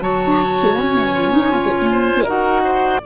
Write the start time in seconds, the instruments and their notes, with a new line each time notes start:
0.00 bassoon F#3, clarinet F#4, oboe C#5, flute A5
0.75 bassoon C#4, flute G#5
1.12 clarinet F4
1.31 clarinet D#4
1.50 clarinet F4
1.91 oboe C5
2.23 bassoon D#4, clarinet F#4, oboe A#4, flute F#5
2.64 oboe C5